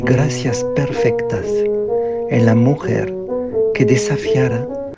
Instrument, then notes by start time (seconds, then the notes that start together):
tuba
0.00 B2
0.46 B3
0.94 A#3
1.41 G#3
1.87 A#3
2.33 B3
2.82 F#3
3.27 B3
3.52 A3
3.74 G#3
4.24 A3
4.46 B3
4.68 C#4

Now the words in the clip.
gracias perfectas en la mujer que desafiara